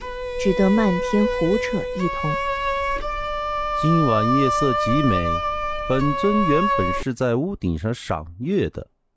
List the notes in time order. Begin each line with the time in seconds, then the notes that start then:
0.00 B4
2.00 C#5
3.01 D5
6.00 C#5